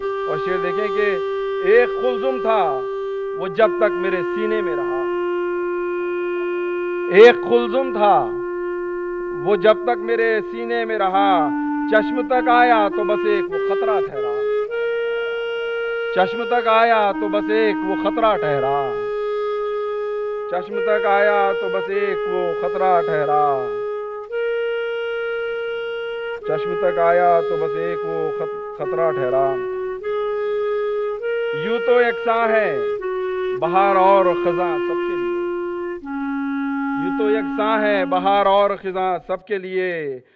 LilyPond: \new Staff \with { instrumentName = "clarinet" } { \time 4/4 \tempo 4 = 50 g'2. f'4~ | f'1~ | f'4~ f'16 d'4 dis'8 f'8 g'8 gis'16~ | gis'16 ais'2 dis'4 gis'8.~ |
gis'4~ gis'16 ais'4 gis'4.~ gis'16~ | gis'16 ais'4.~ ais'16 gis'2 | fis'4 gis'4 ais'4 gis'8 fis'8 | f'2 cis'2 | }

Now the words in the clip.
اور شعر دیکھیں کہ ایک خلزم تھا، وہ جب تک میرے سینے میں رہا۔ ایک خلزم تھا، وہ جب تک میرے سینے میں رہا۔ چشم تک آیا تو بس ایک وہ خطرہ ٹھہرا۔ چشم تک آیا تو بس ایک وہ خطرہ ٹھہرا۔ چشم تک آیا تو بس ایک وہ خطرہ ٹھہرا۔ چشم تک آیا تو بس ایک وہ خطرہ ٹھہرا۔ یوں تو یکساں ہے بہار اور خزاں سب کے لیے۔ یوں تو یکساں ہے بہار اور خزاں سب کے لیے۔